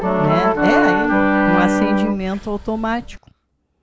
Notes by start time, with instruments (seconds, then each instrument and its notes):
0.00 bassoon F#3, clarinet A3, oboe D4, flute A4
0.27 oboe E4
0.54 bassoon D3, clarinet D4, oboe F#4
1.08 bassoon G3, oboe G4, flute B4